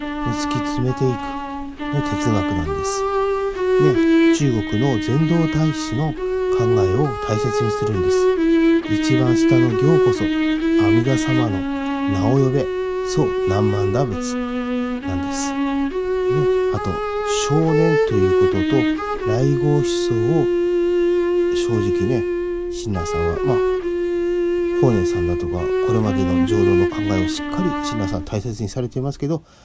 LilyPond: \new Staff \with { instrumentName = "viola" } { \time 4/4 \tempo 4 = 68 d'4 cis'4 d'4 g'4 | fis'8 e'8 dis'2 fis'4 | gis'4 fis'8 e'8 dis'8 e'8 fis'8 dis'8 | e'8 dis'8 cis'4 fis'2 |
b4 cis'4 fis'4 gis'4 | a'8 fis'8 dis'8 gis'16 fis'16 f'2~ | f'2 gis'8 fis'8 f'4~ | f'4 fis'8 c'8 f'8 dis'8 d'4 | }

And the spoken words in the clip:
ね、突き詰めていく、ね、哲学なんです。ね、中国の禅道大師の考えを大切にするんです。一番下の行こそ阿弥陀様の名を呼べそう何万打仏なんです。ね、あと少年ということと来合思想を正直ね親鸞さんはまあ法然さんだとかこれまでの浄土の考えをしっかり親鸞さん大切にされていますけど、